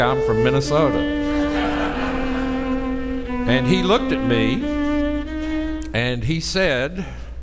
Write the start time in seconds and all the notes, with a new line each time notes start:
0.00 A4
0.65 D4
1.93 C4
3.26 B3
3.97 C4
4.60 D4
5.25 D#4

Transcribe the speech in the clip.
I'm from Minnesota. and he looked at me and he said